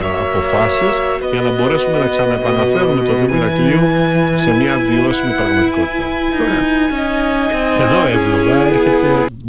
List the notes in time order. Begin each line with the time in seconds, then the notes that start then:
0.00 A#3 F#4 C#5 E5
1.20 B3 B4 D#5
2.44 B2
3.28 E3 E4 G#5
4.52 E4
5.10 F#5
5.71 G#5
6.32 D#4
6.90 C#4 D#4 D#5
7.52 C4
8.10 C#4 E4 G#4
8.68 B3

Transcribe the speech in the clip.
αποφάσεις για να μπορέσουμε να ξαναεπαναφέρουμε το Δήμο Ηρακλείου σε μια βιώσιμη πραγματικότητα. Τώρα, εδώ εύλογα έρχεται,